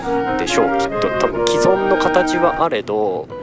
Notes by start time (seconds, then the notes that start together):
0.00 A#3 C#4 A#4 F#5
0.24 C4 D#4
0.45 C#4 F4 G#4 F5
0.66 G4 A#4
0.88 G#3 G#4 C5 D#5
1.10 F#4
1.30 A#3 F4 A#4 D5
1.74 D#3 D#4 G5
2.18 D#4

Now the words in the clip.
でしょうきっと。多分既存の形はあれど